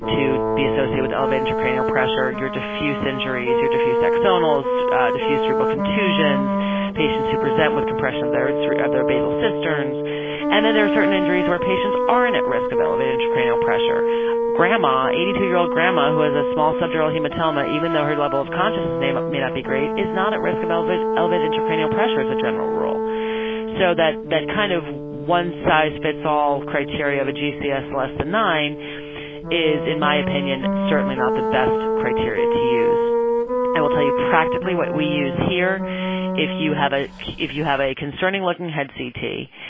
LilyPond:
\new Staff \with { instrumentName = "bassoon" } { \time 4/4 \tempo 4 = 52 a,4 a4 gis4 ais4 | b8 a8 g4 a4 d4~ | d4 d'4 b4 ais4~ | ais4 b2 e'4 |
e4 a2.~ | a4 d2.~ | d4. e8 fis8 g8 a4 | ais4 b4 f4 fis4 | }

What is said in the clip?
to be associated with elevated intracranial pressure. Your diffuse injuries, your diffuse axonals, uh, diffuse cerebral contusions, patients who present with compression of their of their basal cisterns, and then there are certain injuries where patients aren't at risk of elevated intracranial pressure. Grandma, 82-year-old grandma who has a small subdural hematoma, even though her level of consciousness may, may not be great, is not at risk of elevated, elevated intracranial pressure as a general rule. So that that kind of one size fits all criteria of a GCS less than nine is, in my opinion, certainly not the best criteria to use. I will tell you practically what we use here. If you have a if you have a concerning looking head CT